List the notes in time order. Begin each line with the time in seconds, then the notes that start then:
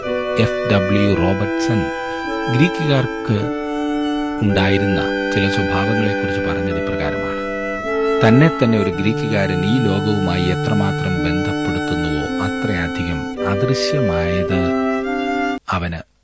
0.00 B3 F#4 B4 D5
1.12 E4 G5
2.23 C#4 A4
3.37 D4 F#5
4.45 G3 B4 G5
6.69 E5
7.81 A3 C#4 A4
8.91 D3 D4 F#5
11.14 D4
12.26 C4
13.35 B3 G4 D5
14.47 C4 E5
15.03 D4 F5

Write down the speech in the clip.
എഫ് ഡബ്ല്യു റോബർട്ട്സൺ ഗ്രീക്കുകാർക്ക് ഉണ്ടായിരുന്ന ചില സ്വഭാവങ്ങളെക്കുറിച്ച് പറഞ്ഞത് ഇപ്രകാരമാണ്. തന്നെ തന്നെ ഒരു ഗ്രീക്കുകാരൻ ഈ ലോകവുമായി എത്രമാത്രം ബന്ധപ്പെടുത്തുന്നുവോ അത്രയധികം അദൃശ്യമായത് അവന്